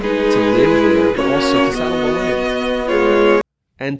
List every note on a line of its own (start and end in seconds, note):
0.00 1.14 G#3
0.00 0.55 D#4
0.00 1.16 G#4
0.00 1.16 B4
0.55 1.12 E4
1.15 1.72 A#3
1.15 1.70 C#4
1.15 2.87 F#4
1.15 1.73 C#5
1.70 2.84 B3
1.70 3.41 B3
1.70 2.87 D#5
2.87 3.41 G#3
2.87 3.41 F4
2.87 3.41 C#5